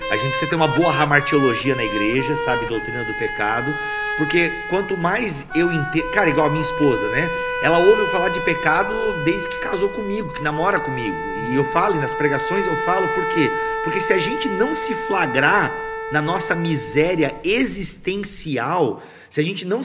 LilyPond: \new Staff \with { instrumentName = "oboe" } { \time 4/4 \tempo 4 = 110 c''4 ais'8 c''8 cis''4 c''4 | ais'4 gis'2.~ | gis'2 fis'4 b'4~ | b'1~ |
b'2.~ b'16 a'8.~ | a'1~ | a'1~ | a'1 | }